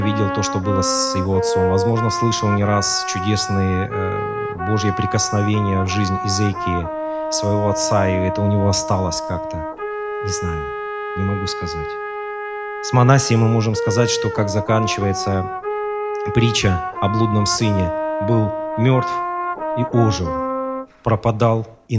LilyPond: \new Staff \with { instrumentName = "trombone" } { \time 4/4 \tempo 4 = 92 cis'4 c'4 ais4 f'4 | fis'2 gis'4 fis'4~ | fis'8 f'8 fis'4 f'8 dis'4.~ | dis'2. gis'4~ |
gis'1~ | gis'4 ais'4 dis'8 f'8 fis'4 | gis'4. fis'8 f'4 dis'4~ | dis'4 f'4 dis'8 cis'8 c'4 | }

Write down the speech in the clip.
видел то, что было с его отцом. Возможно, слышал не раз чудесные э, Божьи прикосновения в жизнь Изейкии, своего отца, и это у него осталось как-то. Не знаю, не могу сказать. С Манасией мы можем сказать, что как заканчивается притча о блудном сыне, был мертв и ожил, пропадал и